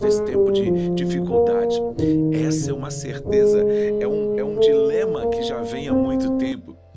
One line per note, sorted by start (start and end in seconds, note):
0.01 0.32 G#3
0.32 0.65 G3
0.65 1.30 F3
1.30 1.95 A#3
1.98 2.60 D#3
2.60 3.25 C#3
3.27 4.55 G#3
4.55 5.20 A3
5.20 5.85 A#3
5.89 6.52 C4